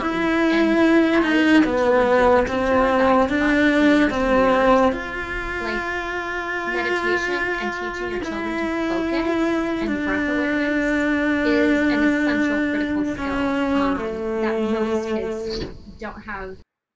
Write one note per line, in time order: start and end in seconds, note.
0.00 1.22 E4
1.22 1.63 D#4
1.64 2.46 B3
2.47 3.29 C4
3.29 4.10 D4
4.10 4.92 C4
4.92 8.21 F4
8.23 9.87 E4
9.87 13.15 D4
13.17 13.96 C#4
13.96 15.60 A3